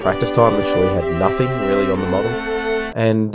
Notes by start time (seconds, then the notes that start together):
0.00 B3 D4 G4 D5
0.97 C4 E5
1.95 A3 A4 F#5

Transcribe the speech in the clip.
practice time. Literally had nothing really on the model, and